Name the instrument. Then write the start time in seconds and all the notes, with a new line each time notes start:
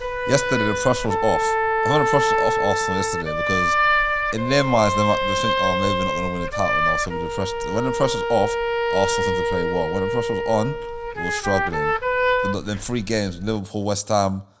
oboe
0.00 B4
1.09 A4
3.25 D5
4.37 C5
6.51 D5
7.09 A#4
11.15 G#4
11.42 G4
11.71 A4
12.01 B4